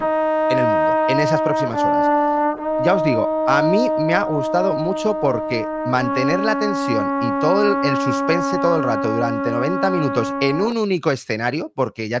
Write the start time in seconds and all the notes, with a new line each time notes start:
0.00 D#4
1.71 D4
2.56 D#4
5.98 C#4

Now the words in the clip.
en el mundo, en esas próximas horas. Ya os digo, a mí me ha gustado mucho porque mantener la tensión y todo el, el suspense todo el rato durante 90 minutos en un único escenario, porque ya